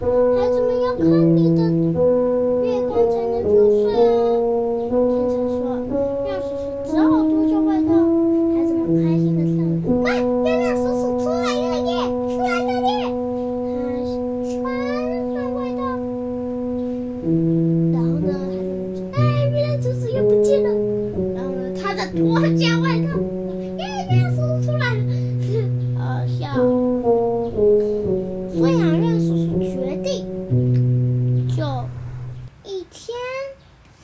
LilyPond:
\new Staff \with { instrumentName = "tuba" } { \time 4/4 \tempo 4 = 61 b4 e4 b4 ais8 gis8 | ais4 b4 cis'4 dis'4 | e'4 e4 b2~ | b1~ |
b4. e4 fis4 b,8~ | b,8 gis4 fis4 e4 fis8~ | fis8 b,2~ b,8 b8 ais8 | gis8 fis8 e4 fis4 b,4 | }